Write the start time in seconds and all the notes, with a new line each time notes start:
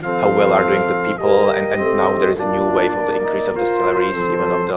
0.00 F3 C4 A4 F5
1.17 G3 A#3 G4 D#5
1.76 A3 C4
2.37 A#3 D4 F4 D5
2.96 A#4
3.22 D#4
3.55 F4 C5
4.12 F3 C4 A4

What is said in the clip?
how well are doing the people, and, and now there is a new wave of the increase of the salaries, even of the